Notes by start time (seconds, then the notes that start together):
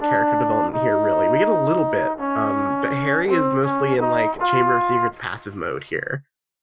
0.00 D4
0.72 D#4
2.18 C#4
3.28 C4
3.62 C#4
3.99 D#4
4.40 F4